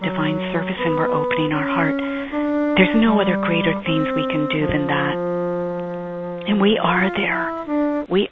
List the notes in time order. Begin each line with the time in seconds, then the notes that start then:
0.00 F#3
0.76 B3
1.50 C#4
2.30 D4
3.05 G3
3.84 C4
4.59 F3
6.91 F4
7.28 E4
7.66 D4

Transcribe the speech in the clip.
divine service and we're opening our heart. There's no other greater things we can do than that. And we are there. We